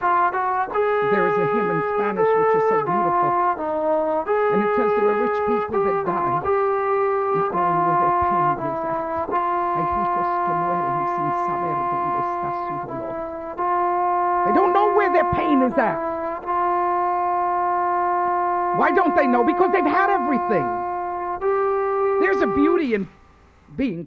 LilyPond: \new Staff \with { instrumentName = "trombone" } { \time 4/4 \tempo 4 = 84 f'8 fis'8 gis'2 a'4 | f'4 dis'4 gis'2 | g'8 f'8 g'4. f'4. | e'4 f'2.~ |
f'2 e'4 f'4~ | f'2 e'4 f'4~ | f'1~ | f'2 g'2 | }